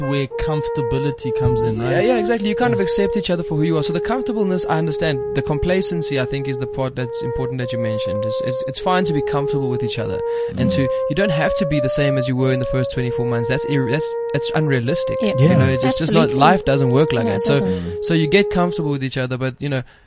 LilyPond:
\new Staff \with { instrumentName = "horn" } { \time 4/4 \tempo 4 = 101 c''8 ais'4. a'4 f'4 | ais'4. gis'2~ gis'8~ | gis'2.~ gis'8. ais'16~ | ais'8. c''2 gis'4~ gis'16~ |
gis'8. ais'4 c''4 cis''4 d''16~ | d''8. cis''4 ais'2~ ais'16~ | ais'4 c''2 gis'4 | ais'2 gis'2 | }